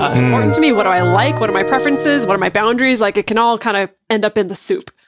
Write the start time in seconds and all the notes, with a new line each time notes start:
0.00 A#3 D4 A#4 F#5
0.22 G#3 D#4
0.47 A#3 F5
0.71 C4
0.96 A#2 D4 G#4
1.19 F#4 D#5
1.42 D#3 A#3